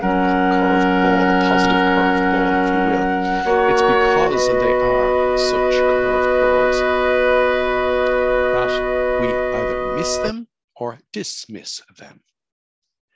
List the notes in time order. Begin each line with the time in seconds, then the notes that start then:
0.00 F#3 C#4 A#4 F#5
3.44 A#3 F#4 C#5
4.30 B3 B4 D#5